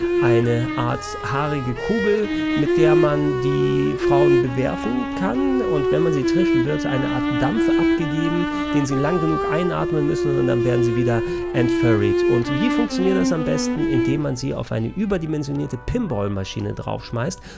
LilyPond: \new Staff \with { instrumentName = "viola" } { \time 4/4 \tempo 4 = 135 f'4 dis'4 gis'2 | ais'4 dis'4 f'4 fis'4~ | fis'4 f'4 cis'2 | fis'2 e'4 d'4~ |
d'4 e'4 d'2 | g'2 f'2~ | f'2 e'4 f'4 | d'4 c'4 b4 e'4 | }